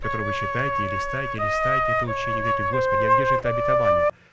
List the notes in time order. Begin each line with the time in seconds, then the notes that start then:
0.02 C#5
1.37 D#5
2.06 C#5
2.72 C5
3.43 D5